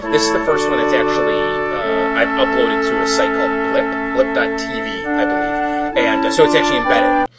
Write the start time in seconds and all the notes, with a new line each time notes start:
0.00 A3 E4 A4 C#5
0.45 D3 F#4 D5
1.80 A3 C#4 E5
5.01 D4 F#5
5.91 C#4 E4 A5
6.36 D4 F4 D5
6.81 B3 D4 G5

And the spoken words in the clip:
This is the first one that's actually uh, I've uploaded to a site called Blip, Blip.tv, I believe, and uh, so it's actually embedded.